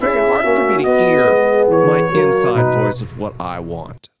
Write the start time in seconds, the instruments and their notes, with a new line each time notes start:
0.00 tuba C#4, trombone E4, horn G#4, trumpet E5
0.40 tuba A#3, trombone C#4, horn F#4
0.83 trombone B3, tuba B3, trumpet D#5
1.24 tuba G#3, horn G#4
1.67 tuba E3, trumpet C#5
2.09 tuba F#3, trombone A#3, horn F#4
2.53 tuba B2, trombone D#4, trumpet B4